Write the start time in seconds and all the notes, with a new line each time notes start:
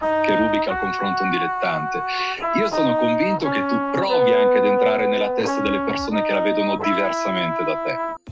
0.01 D#4
0.68 F#4
2.41 E4
2.72 D#4
3.43 C#4
4.07 B3
5.45 C#4
6.11 D#4
6.82 E4